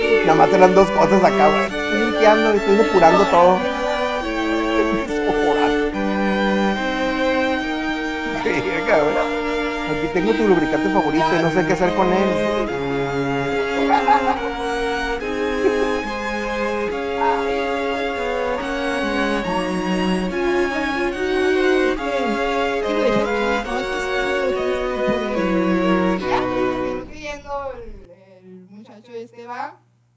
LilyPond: <<
  \new Staff \with { instrumentName = "violin" } { \time 4/4 \tempo 4 = 71 d''4. e''8 fis''8 g''8 a''4 | g''2 fis''4 g''4~ | g''2 f''2 | g''2 dis''4 f''4~ |
f''4 fis''4 gis''2 | f''2 fis''4 ais''4 | gis''4 fis''4 f''4 dis''8 f''8 | fis''4 dis''4 cis''4 b'4 | }
  \new Staff \with { instrumentName = "violin" } { \time 4/4 a'4 b'8 cis''8 d''4 e''4 | d''4 cis''4 a'4 b'4 | c''4 ais'2.~ | ais'2 c''4 gis'4~ |
gis'4 ais'4 gis'4 c''4 | cis''1~ | cis''4. c''8 cis''4 c''8 b'8 | cis''4. b'4 ais'8 fis'4 | }
  \new Staff \with { instrumentName = "viola" } { \time 4/4 fis'4 g'4 a'2 | b'4 e'4 d'2 | dis'2 d'2 | dis'2. cis'4~ |
cis'2 dis'4 gis'4~ | gis'2 cis'4 dis'4 | f'8 dis'16 f'16 fis'4 gis'2 | fis'2 e'4 dis'4 | }
  \new Staff \with { instrumentName = "cello" } { \time 4/4 d'4 g4 d'4 cis'4 | b4 a4 d'4 g4 | c'4 ais2. | dis'4 dis4 gis4 cis4 |
cis'8 c'8 ais4 c'4 gis4 | cis'4. b8 ais8 gis8 fis4 | cis'4 dis'4 cis'4 gis4 | ais4 b4 fis4 b,4 | }
>>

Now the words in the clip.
Nada más eran dos cosas acá, güey. Es que estoy limpiando y estoy depurando todo. desodorante nada más. Desodorante. Verga, güey. Aquí tengo tu lubricante favorito y no sé qué hacer con él. Este juguete, güey. Ah, y entonces el típico, no, no, y el otro, no, pues que no, déjalo, no pasa nada. Es que ni modo que lo dejé, que lo dejé aquí, no, es que es tuyo, tienes que venir por él. Y ya, pues como que lo creyendo, el, el muchacho este va.